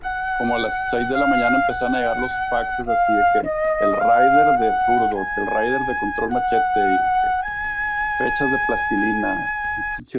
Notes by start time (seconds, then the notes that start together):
0.02 F#5
1.13 F5
1.69 F#5
2.85 F5
3.43 D#5
3.99 F5
4.56 F#5
5.14 G#5
6.28 F#5
7.42 G#5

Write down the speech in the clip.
Como a las 6 de la mañana empezaron a llegar los faxes así de que el rider de zurdo, que el rider de control machete y que fechas de plastilina, pinche